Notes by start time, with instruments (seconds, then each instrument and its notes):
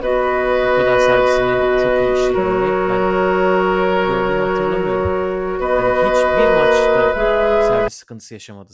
0.00 bassoon B3, clarinet F#4, oboe B4, flute D#5
1.57 bassoon B2
2.33 bassoon F#3, oboe A#4, flute C#5
5.58 bassoon B3, oboe B4, flute D#5
6.35 bassoon A#3
7.12 bassoon G#3, clarinet G#4, flute E5